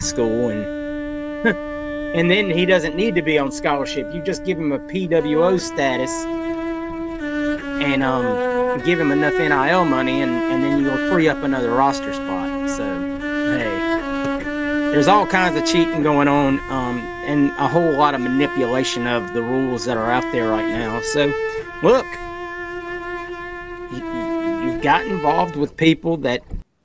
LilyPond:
\new Staff \with { instrumentName = "cello" } { \time 4/4 \tempo 4 = 75 d'1~ | d'2~ d'8 b8 e'4~ | e'4 d'8 cis'8 b4 fis'4 | e'4. d'8 cis'2~ |
cis'8 d'8 e'8 cis'8 d'4 e'4 | f'1~ | f'4 e'4 a'4 f'4~ | f'2 e'4 a'4 | }